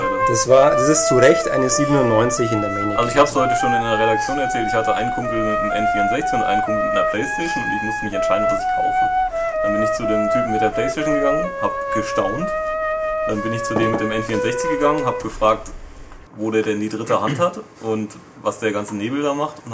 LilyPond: \new Staff \with { instrumentName = "flute" } { \time 4/4 \tempo 4 = 126 c''4 d''4 e''4 d''4~ | d''4 e''2 f''8 g''8 | gis''4 fis''2 dis''4 | f''4 fis''4 dis''4 gis''4~ |
gis''4 e''4 fis''4. e''8 | dis''4 e''4 fis''8 e''8 dis''4 | cis''2 dis''2 | cis''2 b'2 | }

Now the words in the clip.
leider. Das war, das ist zu Recht eine 97 in der Maniac. Also ich habe es heute schon in der Redaktion erzählt, ich hatte einen Kumpel mit einem N64 und einen Kumpel mit einer Playstation und ich musste mich entscheiden, was ich kaufe. Dann bin ich zu dem Typen mit der Playstation gegangen, habe gestaunt. Dann bin ich zu dem mit dem N64 gegangen, habe gefragt, wo der denn die dritte Hand hat und was der ganze Nebel da macht und